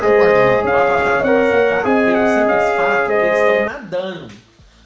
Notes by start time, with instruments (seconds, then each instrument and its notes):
0.00 tuba G#3, trombone G#4, horn C5, trumpet D#5
0.62 tuba C#4, horn C#5, trumpet F5
1.22 tuba C4, trombone A#4, trumpet F#5
1.51 tuba A#3
1.83 tuba C4, trombone G#4, horn D#5, trumpet G#5
2.14 trumpet F#5
2.45 tuba C#4, trumpet F5
2.75 horn C#5
3.06 tuba G#3, horn C5, trumpet D#5